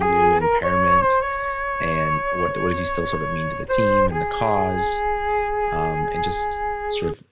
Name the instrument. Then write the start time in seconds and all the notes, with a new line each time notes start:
flute
0.00 G#4
0.40 A#4
0.62 C#5
1.02 C5
1.21 C#5
3.68 C5
4.10 G#4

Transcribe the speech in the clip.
new impairment, and what what does he still sort of mean to the team and the cause, um, and just sort of